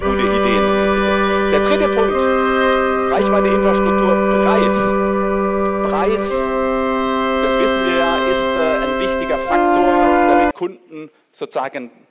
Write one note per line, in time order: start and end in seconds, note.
0.00 2.12 G3
0.00 9.48 G4
0.00 2.11 B4
0.00 2.08 D5
2.08 3.15 C4
2.08 3.17 C5
2.08 3.13 D#5
3.15 6.29 G3
3.15 6.29 B4
3.15 6.30 D5
6.29 9.45 C4
6.29 9.97 C5
6.29 9.45 E5
9.45 10.51 D4
9.45 10.51 F4
9.45 10.50 F5
10.02 10.51 B4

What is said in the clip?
gute Ideen im Übrigen. Der dritte Punkt, Reichweite, Infrastruktur, Preis. Preis das wissen wir ja, ist ein wichtiger Faktor, damit Kunden sozusagen